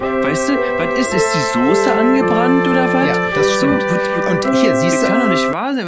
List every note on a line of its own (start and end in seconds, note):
0.00 0.54 C4
0.00 1.10 G4
0.00 3.34 C5
0.00 2.20 E5
0.54 1.09 B3
1.10 1.66 A3
1.10 3.30 A4
1.66 2.19 G3
2.19 3.30 F3
2.19 4.43 D5
3.30 4.44 G3
3.30 5.53 G4
3.30 4.44 B4
4.43 5.53 C4
4.43 5.53 C5
4.43 5.53 E5